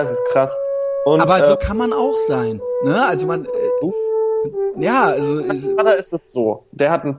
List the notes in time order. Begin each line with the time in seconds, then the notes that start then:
0.00 B4
0.44 C#5
1.71 A4
2.58 B4
3.01 F#4
3.44 B4
3.88 A4
4.52 G4
4.76 F#4
4.98 G4
5.17 A4
5.39 F#4
5.62 G4